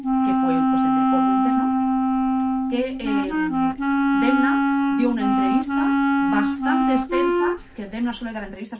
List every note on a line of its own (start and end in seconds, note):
0.00 3.02 C4
3.02 3.25 C#4
3.27 3.49 D#4
3.49 3.73 C4
3.78 5.16 C#4
5.16 5.63 C4
5.65 6.58 C#4
6.58 7.05 C4
7.09 7.56 F4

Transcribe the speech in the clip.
que fue pues el de Fall Winter, ¿no? Que em, Demna dio una entrevista bastante extensa, que Demna suele dar entrevistas,